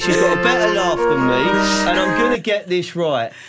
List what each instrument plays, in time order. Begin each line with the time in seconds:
0.00 bassoon F3, clarinet F4, oboe A4, flute C5
0.94 bassoon A#3, oboe A#4, flute C#5
1.19 bassoon G#3
1.41 bassoon G3, clarinet D#4, flute D#5
1.89 bassoon G#3, oboe G#4, flute C5